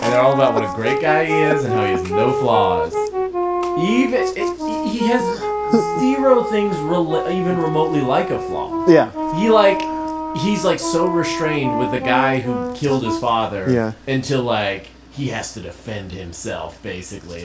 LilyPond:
\new Staff \with { instrumentName = "saxophone" } { \time 4/4 \tempo 4 = 145 cis'2 gis'8 fis'8 gis'4 | fis'4 gis'4 ais'4 gis'8 fis'8 | f'2 fis'8 f'8 dis'4 | ais'4 gis'2.~ |
gis'4 fis'2.~ | fis'4 e'4 dis'2~ | dis'2 e'2 | d'4 c'4 b4 c'8 e'8 | }